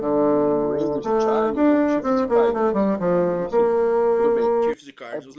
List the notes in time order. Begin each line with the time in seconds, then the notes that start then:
0.00 D3
1.03 A3
1.55 D4
2.02 C4
2.28 A#3
2.53 A3
2.73 G3
2.99 F3
3.51 A#3